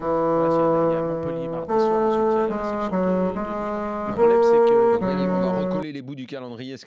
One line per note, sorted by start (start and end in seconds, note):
0.00 1.66 E3
1.67 2.48 A3
2.48 2.90 G#3
2.90 3.32 F#3
3.34 4.16 G#3
4.16 4.99 A#3
5.00 5.83 F#3